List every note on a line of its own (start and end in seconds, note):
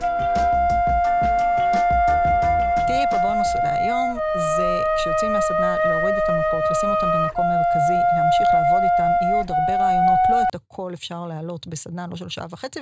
0.00 4.15 F5
4.15 7.31 D#5
7.34 9.44 F5
9.46 10.50 F#5